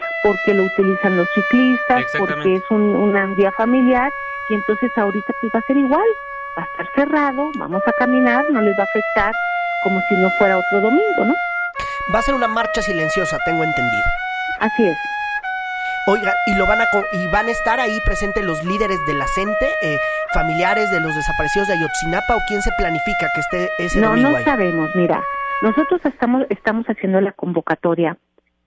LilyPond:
\new Staff \with { instrumentName = "trumpet" } { \time 4/4 \tempo 4 = 74 e''4 d''2 cis''4~ | cis''1~ | cis''4. d''4 e''4 f''8~ | f''2~ f''8 cis''4 dis''8~ |
dis''8 f''4 fis''8 gis''4 fis''4 | f''4 dis''2 cis''4 | dis''4 f''4 gis''4 fis''4 | f''4 dis''2 cis''4 | }